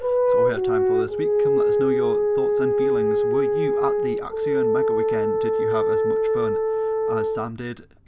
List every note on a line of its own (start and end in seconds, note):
0.00 0.53 B4
0.53 1.07 F#4
1.07 4.28 G#4
4.29 7.50 A4